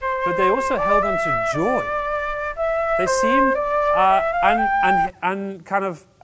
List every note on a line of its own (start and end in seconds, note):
0.01 0.77 C5
0.77 1.02 D5
1.02 1.53 E5
1.53 2.54 D5
2.55 3.05 E5
3.05 3.54 C5
3.54 4.05 D5
4.08 4.32 E5
4.32 4.57 F5
4.57 5.08 G5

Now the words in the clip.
but they also held on to joy. They seemed uh, un, un, un, kind of,